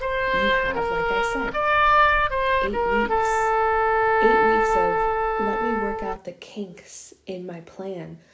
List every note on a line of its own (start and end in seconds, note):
0.00 0.74 C5
0.74 1.51 A#4
1.53 2.30 D5
2.30 2.68 C5
2.72 3.08 A#4
3.08 6.16 A4